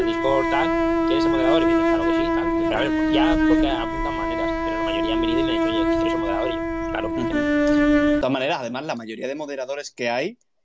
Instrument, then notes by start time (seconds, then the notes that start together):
cello
0.00 E4
2.76 D#4
3.68 E4
7.31 D4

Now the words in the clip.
el Discord, tal, ¿quieres ser moderador? Y me dicen, claro que sí, tal. Pero a ver, ya porque apuntan maneras, pero la mayoría han venido y me han dicho, oye, ¿quieres ser moderador? Y yo, pues claro. De todas maneras, además, la mayoría de moderadores que hay,